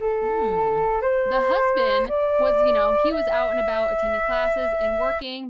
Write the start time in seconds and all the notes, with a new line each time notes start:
0.00 A4
1.01 C5
2.08 D5
3.11 E5